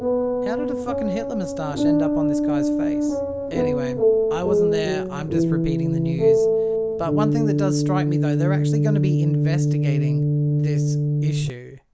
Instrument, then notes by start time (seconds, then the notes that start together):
tuba
0.00 B3
0.86 C#4
1.76 D4
3.08 C#4
3.55 B3
3.97 A3
4.44 G#3
4.84 F#3
5.31 E3
6.18 A3
7.04 D3